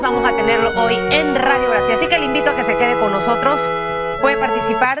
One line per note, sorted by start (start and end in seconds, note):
0.00 0.73 A#3
0.00 0.72 C#4
0.00 0.34 F#4
0.00 1.39 F#5
0.36 0.70 G#4
0.72 1.39 F#3
0.72 2.10 F#4
0.72 1.41 A#4
1.39 2.08 B3
1.39 4.17 B4
1.39 2.09 D#5
2.11 4.18 E3
2.11 4.18 G#4
2.11 4.85 E5
4.17 4.85 A3
4.17 4.85 A4
4.17 4.85 C#5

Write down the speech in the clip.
vamos a tenerlo hoy en Radiografía. Así que le invito a que se quede con nosotros. Puede participar